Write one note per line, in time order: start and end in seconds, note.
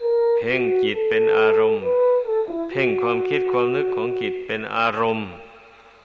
0.00 0.45 A#4
0.47 0.92 F#4
0.93 1.81 A4
1.81 2.24 B4
2.24 2.47 A4
2.48 2.70 E4
2.70 4.51 F#4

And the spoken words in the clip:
เพ่งจิตเป็นอารมณ์เพ่งความคิดความนึกของจิตเป็นอารมณ์